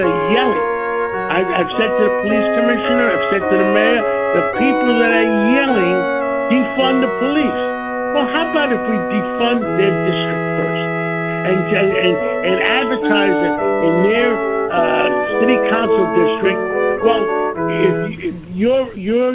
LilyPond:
<<
  \new Staff \with { instrumentName = "trumpet" } { \time 4/4 \tempo 4 = 106 cis''2. dis''4~ | dis''4 e''4 dis''4 e''4 | fis''4 gis''4 fis''4 e''4~ | e''4 dis''2.~ |
dis''4 e''2.~ | e''2. fis''4 | e''2 d''2 | cis''4 d''4 cis''4 b'4 | }
  \new Staff \with { instrumentName = "horn" } { \time 4/4 gis'4 ais'2 b'4 | dis''4 cis''4 c''4 cis''4 | b'2 cis''2 | ais'4 b'2.~ |
b'1~ | b'4 cis''4 a'2 | b'4 a'8 g'8 fis'4 e'4~ | e'4 fis'4 e'8 fis'8 gis'4 | }
  \new Staff \with { instrumentName = "trombone" } { \time 4/4 f'2 fis'2 | gis'2 fis'4 gis'4 | fis'4 e'4 cis'2 | fis'1~ |
fis'4 gis'2.~ | gis'4 a'4 e'4 d'4~ | d'4 cis'4 d'4 b4 | a4. b8 cis'8 d'8 e'4 | }
  \new Staff \with { instrumentName = "tuba" } { \time 4/4 cis'4 ais4 fis4 b4 | c'4 cis'4 dis'4 cis'4 | dis'4 e'4 ais2 | fis4 b2.~ |
b4 e2.~ | e4 a8 b8 cis'4 d'4 | g4 a4 b4 gis4 | a4 fis8 gis8 a4 e4 | }
>>